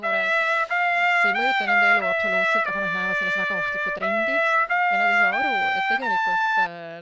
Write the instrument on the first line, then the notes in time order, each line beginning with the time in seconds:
trumpet
0.02 E5
0.69 F5
1.34 G5
1.67 F5
2.01 E5
2.65 D5
4.00 E5
4.69 F5
5.32 G5
6.02 A5